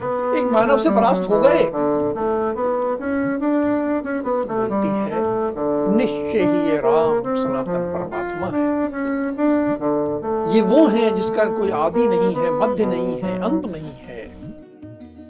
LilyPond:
\new Staff \with { instrumentName = "bassoon" } { \time 4/4 \tempo 4 = 141 b4. a8 g8 fis8 e4 | d4 a4 b4 cis'4 | d'4. cis'8 b8 a8 g4 | a4 d2 d'4 |
ais4 c'4 f4 f'4 | d'4 cis'4 d'4 d4 | a1 | ais4 b4 b,4 fis4 | }